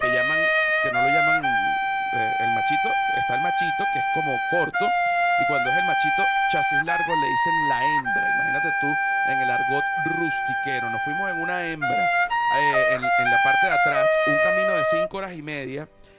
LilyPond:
\new Staff \with { instrumentName = "trumpet" } { \time 4/4 \tempo 4 = 127 dis''2 f''4 g''4~ | g''1~ | g''2 f''2 | g''2~ g''8 gis''8 ais''4~ |
ais''4 g''2.~ | g''1~ | g''4 f''4 ais''4 dis''8 f''8 | g''4 f''8 dis''2~ dis''8 | }